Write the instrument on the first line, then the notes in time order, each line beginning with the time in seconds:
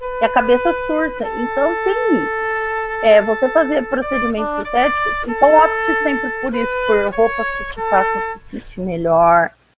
oboe
0.00 B4
1.23 A4
4.01 D5
4.36 D4
4.64 D5
5.27 A4
6.52 B4
7.11 C#5
7.76 A4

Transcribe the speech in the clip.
E a cabeça surta. Então, tem isso. É, você fazer procedimentos estéticos, então opte sempre por isso, por roupas que te façam se sentir melhor,